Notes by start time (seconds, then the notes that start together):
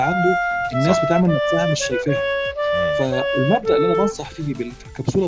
0.00 F5
0.71 E5
1.26 D5
1.79 C#5
1.90 B4
2.06 C#5
2.55 D5
3.10 C#5
3.63 A4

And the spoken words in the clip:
عنده الناس صح. بتعمل نفسها مش شايفاها. فالمبدأ اللي أنا بنصح فيه بال- في الكبسولة